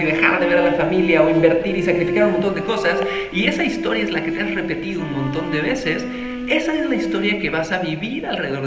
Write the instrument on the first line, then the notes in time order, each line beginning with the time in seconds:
viola
0.00 E4
0.37 D4
0.78 E4
1.68 F4
2.45 G4
3.31 E4
4.97 D4
5.83 B3
6.62 E4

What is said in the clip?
y dejar de ver a la familia o invertir y sacrificar un montón de cosas y esa historia es la que te has repetido un montón de veces, esa es la historia que vas a vivir alrededor